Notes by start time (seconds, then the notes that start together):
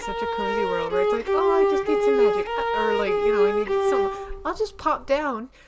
0.00 A#4
0.90 G#4
1.26 G4
1.85 G#4
2.45 A#4
3.05 G#4
3.67 G4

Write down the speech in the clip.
such a cozy world where it's like, oh, I just need some magic, Uh, or like you know, I need some. I'll just pop down.